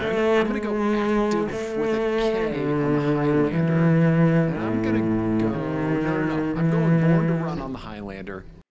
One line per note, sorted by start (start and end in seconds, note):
0.00 0.45 A3
0.45 1.47 G#3
1.51 2.51 A3
2.51 3.51 D3
3.51 4.53 E3
4.54 5.53 A2
5.53 6.55 D#3
6.55 7.56 E3